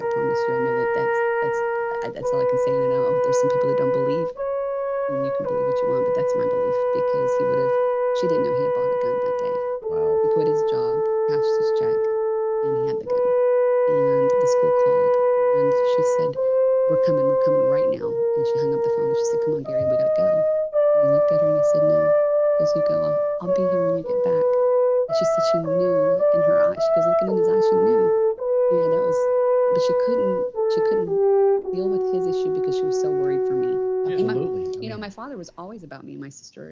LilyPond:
\new Staff \with { instrumentName = "horn" } { \time 4/4 \tempo 4 = 55 ais'2 b'2 | cis''4 b'2.~ | b'4 a'2. | b'2. c''4~ |
c''8 ais'4. dis''4 d''4~ | d''4. cis''8 b'4 e''8 cis''8 | d''8 e''8 a'4 b'2 | a'8 g'8 fis'2. | }